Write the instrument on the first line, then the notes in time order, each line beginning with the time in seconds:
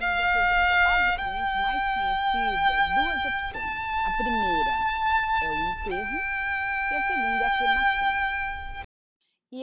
violin
0.00 F5
1.18 G5
3.53 A5
5.90 G5